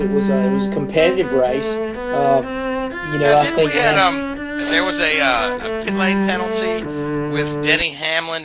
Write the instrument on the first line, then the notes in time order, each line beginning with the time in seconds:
cello
0.00 G3
0.96 C4
1.21 B3
1.46 A3
1.94 B3
2.43 C4
2.91 F4
3.38 E4
3.63 D4
3.91 C#4
4.37 D4
5.11 C#4
5.36 B3
5.61 A3
5.87 G3
6.32 A3
6.83 D3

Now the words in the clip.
It was a, it was a competitive race. Uh, you know, Now, I think we had that- um there was a uh, a pit lane penalty with Denny Hamlin.